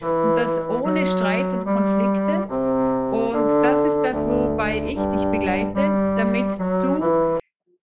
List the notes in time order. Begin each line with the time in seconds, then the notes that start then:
0.01 E3
0.83 F#3
1.64 G3
2.48 C3
3.31 D3
4.09 D2
4.94 G2
5.73 G3
6.58 F#3
6.99 E3